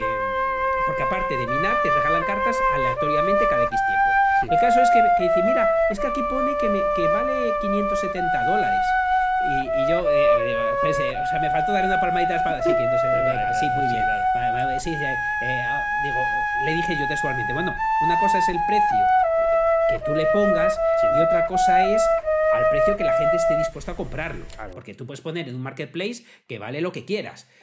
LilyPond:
\new Staff \with { instrumentName = "flute" } { \time 4/4 \tempo 4 = 81 c''2 d''4 c''4 | d''4 g''4 f''4 e''4 | d''2. fis''4~ | fis''4 e''8 d''8 cis''4 fis''4~ |
fis''4 e''4 fis''2 | gis''1 | a''4 gis''8 fis''8 e''4 dis''4 | e''4 fis''8 e''8 dis''4 e''4 | }